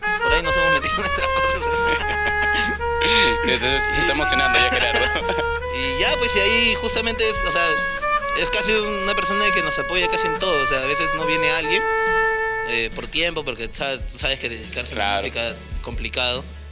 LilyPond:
\new Staff \with { instrumentName = "oboe" } { \time 4/4 \tempo 4 = 150 gis'8 ais'8 c''4 dis''8 cis''8 c''4 | ais'4 gis'2 ais'4~ | ais'4 gis'4. fis'4. | gis'4 ais'4 b'2~ |
b'2 cis''2 | d''8 cis''8 b'4 cis''2~ | cis''4 a'4 d''4 cis''4 | b'4 a'2. | }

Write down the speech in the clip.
por ahí nos hemos metido en nuestras cosas. Entonces, se está emocionando ya Gerardo. y ya, pues y ahí justamente es, o sea, es casi una persona que nos apoya casi en todo, o sea, a veces no viene alguien eh, por tiempo, porque sabes, tú sabes que dedicarse a la música es complicado,